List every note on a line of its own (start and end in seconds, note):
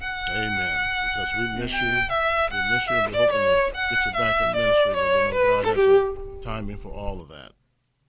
0.00 1.63 F#5
1.71 2.09 G5
2.09 2.50 E5
2.50 2.86 F#5
2.86 3.07 E5
3.13 3.30 D5
3.30 3.71 C#5
3.74 4.13 F#5
4.13 4.53 E5
4.53 4.93 D5
4.93 5.31 C#5
5.31 5.62 B4
5.64 5.74 A4
5.75 6.15 G4